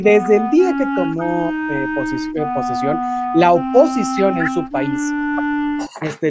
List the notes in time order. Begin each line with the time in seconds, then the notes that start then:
0.00 B3
0.55 C#4
1.17 D#4
2.34 B3
3.51 C4
4.71 D4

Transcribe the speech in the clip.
desde el día que tomó eh, eh, posesión, la oposición en su país este,